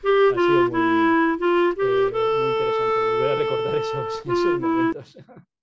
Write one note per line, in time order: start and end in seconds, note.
0.03 0.34 G4
0.34 0.69 F4
0.71 1.38 E4
1.38 1.73 F4
1.76 2.11 G4
2.11 4.23 A4
4.26 4.59 F4
4.59 4.93 E4